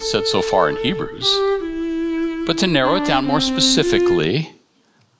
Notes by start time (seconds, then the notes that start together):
0.00 A4
1.21 G4
1.61 E4
2.82 D4
3.23 C4
3.81 F4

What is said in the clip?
said so far in Hebrews. But to narrow it down more specifically,